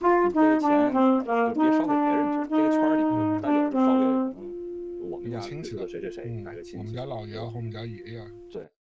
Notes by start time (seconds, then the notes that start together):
0.01 F4
0.33 D#4
0.60 D4
0.92 C4
1.25 A#3
1.56 D#4
1.85 D4
2.47 D#4
3.42 D4
3.72 C4
4.33 F4